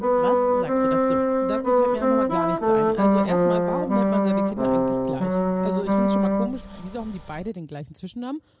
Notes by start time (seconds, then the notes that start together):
0.00 B3
0.66 C4
1.63 B3
2.00 C4
2.28 E4
2.60 A3
2.96 G3
3.26 F3
3.88 G3
4.55 C3
5.18 F#3
5.85 G3